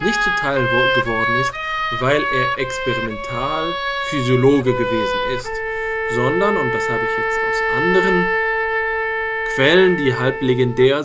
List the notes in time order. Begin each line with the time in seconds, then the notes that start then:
0.00 G#4
0.54 C5
1.05 C#5
1.52 D#5
2.07 C#5
2.57 C5
3.09 C#5
4.65 B4
5.44 A4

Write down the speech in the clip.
nicht zuteil geworden ist, weil er experimental Physiologe gewesen ist, sondern, und das habe ich jetzt aus anderen Quellen, die halb legendär